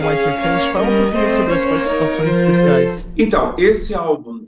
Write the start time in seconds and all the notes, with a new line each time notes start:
0.00 C#4 G#4 F5
0.38 A#3 C#5
0.74 G3 A#4 D#5
1.11 A3 C4 C5
1.48 A#3 C#4 C#5
1.85 D#4 A#4
2.23 F3 F4 C5
2.61 A4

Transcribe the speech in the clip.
mais recente, fala um pouquinho sobre as participações especiais. Então, esse álbum,